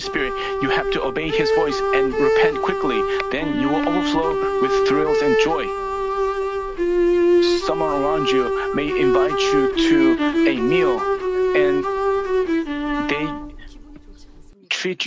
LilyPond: \new Staff \with { instrumentName = "viola" } { \time 4/4 \tempo 4 = 142 g'2. a'4 | g'4 a'4 g'2 | d'2 g'2 | a'4 g'2. |
f'2 g'2~ | g'4 fis'4 g'4 e'4 | d'8 e'8 fis'4 g'8 fis'4. | g'4 fis'8 e'8 d'2 | }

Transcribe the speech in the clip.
Spirit, you have to obey His voice and repent quickly. Then you will overflow with thrills and joy. Someone around you may invite you to a meal and they treat